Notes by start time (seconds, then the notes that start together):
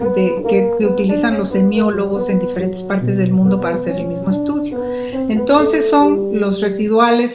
0.00 B3
0.44 A#3
0.83 B3
1.09 D4
1.29 C#4
1.50 B3
1.72 A#3
1.92 F#3
2.14 B3
2.59 F#3
3.00 B2
3.45 B3
3.87 C#4
4.28 D4
4.72 B3
5.12 C4
5.35 B3
5.57 A3
5.99 G3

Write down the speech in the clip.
de, que utilizan los semiólogos en diferentes partes del mundo para hacer el mismo estudio. Entonces son los residuales,